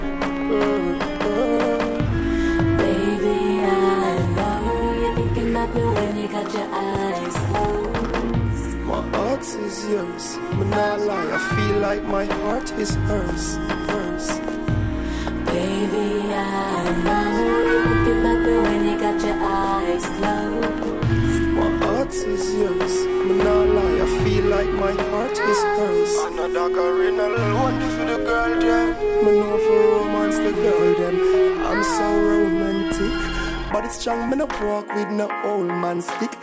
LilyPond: \new Staff \with { instrumentName = "viola" } { \time 4/4 \tempo 4 = 57 cis'4 d'4 e'4 fis'4 | e'1~ | e'2. dis'4~ | dis'1 |
e'2. dis'4 | e'4 fis'2. | gis'4 fis'4 dis'4 e'8 gis'8 | a'8 dis'8 gis'8 fis'8 e'2 | }